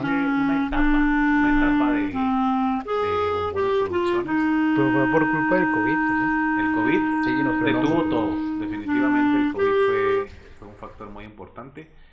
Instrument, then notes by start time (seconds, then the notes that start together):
clarinet
0.00 C#4
0.72 D4
2.12 C4
2.85 G#4
3.53 G4
3.90 F4
4.24 D#4
8.84 D4
9.55 G4